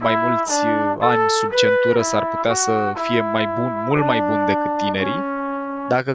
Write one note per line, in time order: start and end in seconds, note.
0.01 0.48 E4
0.48 0.97 D4
1.01 1.50 A4
1.51 1.97 B4
1.97 2.47 E4
2.48 2.95 F#4
2.95 3.95 E4
3.98 4.97 D4
4.97 5.95 C#4